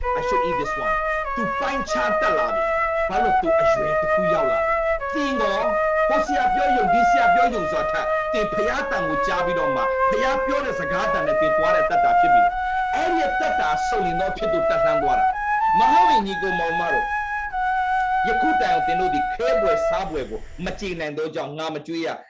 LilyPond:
\new Staff \with { instrumentName = "flute" } { \time 4/4 \tempo 4 = 96 b'4 dis''4 cis''4 dis''4 | e''4 fis''8 e''8 dis''4 e''4 | cis''4 dis''4 fis''4 f''4 | dis''2 cis''4 c''4~ |
c''4 cis''4 dis''4 f''4 | fis''2. e''4 | fis''8 gis''8 a''4 gis''2 | fis''2. e''4 | }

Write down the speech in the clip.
I should eat this one သူပိုင်းခြားတက်လာပြီဘာလို့သူအရွယ်တစ်ခုရောက်လာပြီသင်ကောဟိုဆရာပြောယုံဒီဆရာပြောယုံဆိုတာထက်သင်ဖျားတန်ကိုကြားပြီးတော့မှဖျားပြောတဲ့စကားတန်နဲ့သင်သွားတဲ့တတ်တာဖြစ်ပြီလားအဲ့ဒီတတ်တာစုံလင်သောဖြစ်သူတက်လှမ်းသွားတာမဟုတ်ရင်ညီကိုမောင်မတို့ယခုတိုင်အောင်သင်တို့သည်ခဲပွဲစားပွဲကိုမကြည်နိုင်သောကြောင့်ငါမကြွေးရ